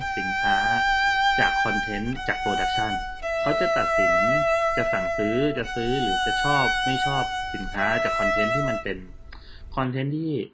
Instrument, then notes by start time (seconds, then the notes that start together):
violin
0.00 G5
2.15 F#5
3.21 E5
5.62 F#5
7.77 E5